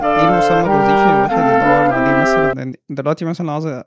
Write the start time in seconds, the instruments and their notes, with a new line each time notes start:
0.00 bassoon D3, clarinet A4, oboe D5, flute F5
0.31 oboe C5
0.63 bassoon G3, clarinet G4, oboe A#4, flute G5
1.28 bassoon A3, clarinet C4, oboe A4, flute F5
1.59 bassoon B3, clarinet D4
1.89 bassoon C4, clarinet E4, oboe G4, flute E5
2.22 clarinet G4